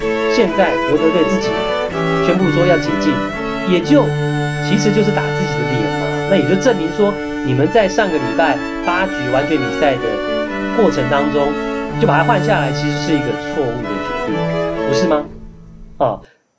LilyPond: <<
  \new Staff \with { instrumentName = "violin" } { \time 4/4 \tempo 4 = 126 cis''4 b'4 cis''4 d''4 | e''4 fis''4 e''2 | fis''1~ | fis''1 |
a''2~ a''8 g''8 fis''4~ | fis''4 d''4 e''2~ | e''4 fis''2.~ | fis''4 e''4 d''4 cis''4 | }
  \new Staff \with { instrumentName = "violin" } { \time 4/4 a'4 b'4 a'2 | g'4 fis'4 b'4 a'4~ | a'1~ | a'1~ |
a'1 | fis'2 b'4 a'4~ | a'1~ | a'4 b'4 a'8 gis'8 a'4 | }
  \new Staff \with { instrumentName = "cello" } { \time 4/4 e'2. a8 b8 | cis'4 d'2 cis'4 | d'1~ | d'1~ |
d'4 e'8 d'8 e'4 d'4 | cis'4 d'2. | cis'4 d'2.~ | d'4. b8 e'2 | }
  \new Staff \with { instrumentName = "double bass" } { \time 4/4 a4 gis4 a8 g8 fis4 | e4 d4 g4 a4 | d1~ | d2. d'4~ |
d'4 cis'2 d'4 | ais4 b8 a8 g4 a4~ | a4 d2. | d'4 gis4 e4 a4 | }
>>